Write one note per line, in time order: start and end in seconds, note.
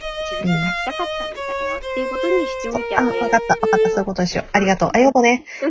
0.00 0.45 D#5
0.46 0.89 F5
0.89 1.34 D#5
1.35 1.80 C#5
1.81 2.72 C5
2.73 3.59 A#4
3.59 4.05 A4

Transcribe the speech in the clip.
自分で書きたかったんだよっていうことにしておいてあ、あげよわかった、わかった、そういうことにしよう。ありがとう。ありがとうねう。